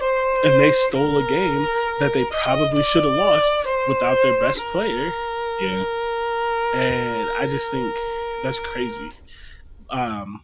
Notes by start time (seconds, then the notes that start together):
0.00 C5
0.94 A#4
2.30 D#5
2.74 D5
3.64 C5
4.57 A#4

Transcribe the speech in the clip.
and they stole a game that they probably should have lost without their best player. yeah, and I just think that's crazy. Um,